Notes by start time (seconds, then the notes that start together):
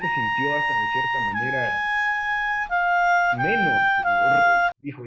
0.00 A#5
1.33 G#5
2.68 F5
3.37 G5
4.03 F5